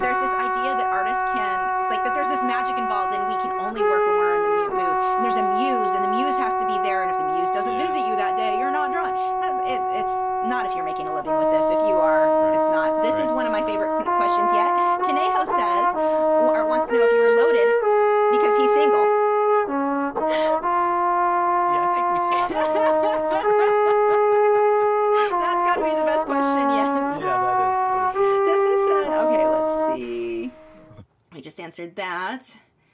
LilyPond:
\new Staff \with { instrumentName = "trombone" } { \time 4/4 \tempo 4 = 64 fis'1 | gis'4 fis'2.~ | fis'1 | dis'2. f'4 |
fis'8 f'8 dis'4 ais'4 gis'4~ | gis'4 cis'8 dis'8 f'2 | dis'4 gis'2 f'8 dis'8 | cis'4 fis'4 g'4 dis'4 | }